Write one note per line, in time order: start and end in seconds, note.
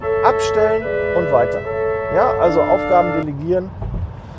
0.00 0.82 A3
0.00 0.80 A4
0.00 0.80 C#5
0.00 2.44 E5
0.80 1.62 G#3
0.80 1.61 B4
0.80 1.63 D5
1.62 2.43 A3
1.62 3.23 A4
1.62 2.43 C#5
2.43 3.23 D4
2.43 3.23 D5
2.43 3.23 F5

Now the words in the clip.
abstellen und weiter. Ja, also Aufgaben delegieren,